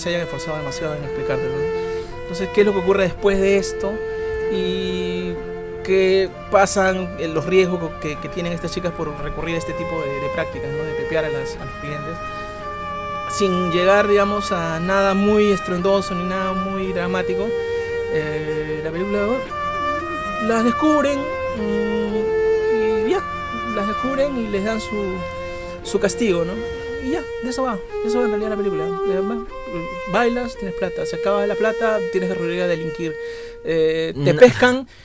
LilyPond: \new Staff \with { instrumentName = "viola" } { \time 4/4 \tempo 4 = 57 b'4 a'4 b'4 a'4~ | a'2 d''2~ | d''4 c''4 ais'4 dis''4 | d''2 dis''4 d''4 |
ais'2 c''8 d''8 dis''8 d''8 | c''8 ais'8 a'4 d''4 c''4~ | c''8 ais'2 gis'8 g'4 | c''4 ais'2. | }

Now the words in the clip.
se hayan esforzado demasiado en explicártelo, ¿no? Entonces, ¿qué es lo que ocurre después de esto? Y qué pasan eh, los riesgos que, que tienen estas chicas por recurrir a este tipo de, de prácticas, ¿no? De pepear a, las, a los clientes. Sin llegar, digamos, a nada muy estruendoso ni nada muy dramático. eh, la película oh, las descubren mm, y ya, las descubren y les dan su, su castigo, ¿no? Y ya, de eso va, de eso va en realidad la película. Eh, Bailas, tienes plata, se acaba la plata, tienes que recurrir a delinquir. Eh, te No. pescan